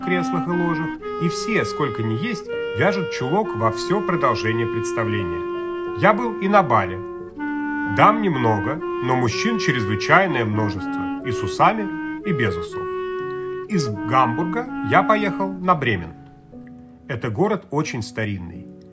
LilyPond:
\new Staff \with { instrumentName = "clarinet" } { \time 4/4 \tempo 4 = 123 c'4 dis'4 gis'2~ | gis'4 ais'2 f'4~ | f'1~ | f'2. d'4~ |
d'4 dis'4 f'4 fis'4~ | fis'4 f'8 dis'8 cis'4 fis'8. e'16 | dis'4 gis'4 fis'2 | gis'8 dis'4. cis'2 | }